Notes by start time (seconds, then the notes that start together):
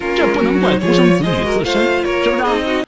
0.00 A#3 C#4 F4 A#4
0.19 G#3
0.39 F#3 F#4
0.60 D#4 C5
0.79 F3 F4 G#4 C#5
1.02 C#5
1.21 G#3 G#4 C5 D#5
1.42 F#4 A#4
1.62 A3 F4 C5 F5
2.03 A#3 A#4 C#5
2.42 C4 D#4 G#4 D#5
2.66 F#4